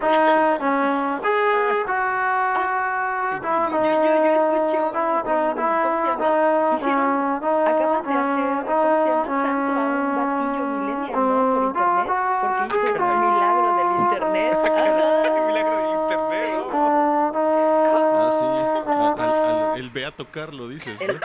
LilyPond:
\new Staff \with { instrumentName = "trombone" } { \time 4/4 \tempo 4 = 97 dis'4 cis'4 gis'4 fis'4~ | fis'4. e'8 dis'2 | e'8 dis'8 e'4 dis'4 cis'4 | dis'4 cis'4 dis'4 cis'4~ |
cis'2 c'4 f'8 fis'8~ | fis'8 gis'8 f'2 dis'4~ | dis'2. d'4 | dis'2~ dis'8 d'8 dis'4 | }